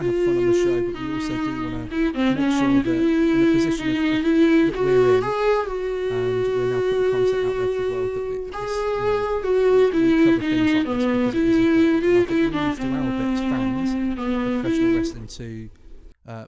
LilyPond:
\new Staff \with { instrumentName = "viola" } { \time 4/4 \tempo 4 = 127 f'2 dis'2 | e'8 c'8 cis'4 e'2 | dis'4 e'4 fis'4 gis'4 | fis'1~ |
fis'2 gis'2 | fis'4 e'4 dis'4 b4 | e'4. f'8 e'8 d'8 c'4~ | c'2 b4 e'4 | }